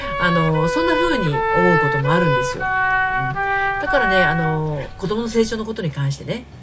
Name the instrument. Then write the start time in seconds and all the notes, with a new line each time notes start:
oboe
0.00 C#5
0.53 B4
1.31 A4
2.03 B4
2.59 F#4
3.34 G4
3.85 F#4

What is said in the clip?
あのそんな風に思うこともあるんですよ。うん、だからねあの子供の成長のことに関してね、